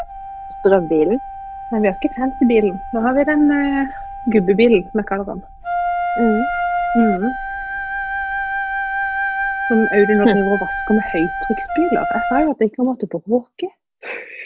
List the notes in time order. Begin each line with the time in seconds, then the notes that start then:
0.00 G5
5.63 F5
7.20 G5
11.68 F5